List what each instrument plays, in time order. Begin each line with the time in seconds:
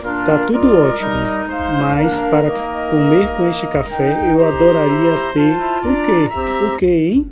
0.00 bassoon A#2, clarinet D4, oboe F4, flute A#4
0.51 bassoon G#3, clarinet F4, oboe A#4, flute D5
0.98 bassoon G3, clarinet D#4, flute D#5
1.46 bassoon G#3, oboe C5, flute F5
1.97 bassoon A#3, clarinet D4, oboe A#4
2.43 bassoon D#3, clarinet A#3, flute D#5
3.90 bassoon D#4, clarinet D#4, flute G5
4.36 clarinet G4, oboe C5, flute A#5
4.87 bassoon E4
5.34 bassoon F4, clarinet F4, flute A5
5.58 bassoon E4
5.82 bassoon D4, oboe D5, flute A#5
6.29 bassoon C4, clarinet G4, oboe E5